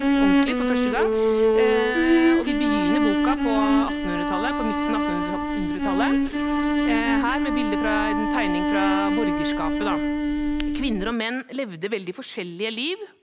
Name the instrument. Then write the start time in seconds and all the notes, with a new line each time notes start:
viola
0.00 C#4
0.46 B3
0.95 A3
1.94 E4
2.45 D4
3.37 C#4
3.87 D4
5.78 C#4
6.32 D4
7.04 C#4
7.26 D4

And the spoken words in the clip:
ordentlig for første gang. Eh, og vi begynner boka på 1800-tallet, på midten av 1800-tallet. Eh, her med bilder fra en tegning fra borgerskapet. Da. Kvinner og menn levde veldig forskjellige liv